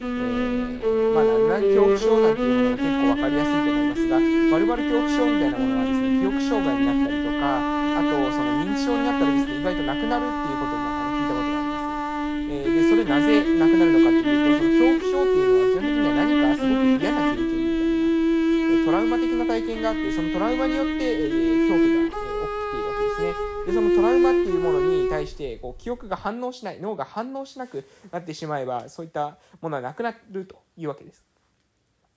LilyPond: \new Staff \with { instrumentName = "viola" } { \time 4/4 \tempo 4 = 76 b4 a4 g8 a8 b8 cis'8 | d'4 e'4 d'4 c'4 | cis'4 d'2 cis'4 | d'1 |
e'8 d'8 e'4 d'8 e'8 fis'4 | d'4 c'8 d'8 e'2~ | e'4 dis'2 e'4 | gis'2 f'4 fis'4 | }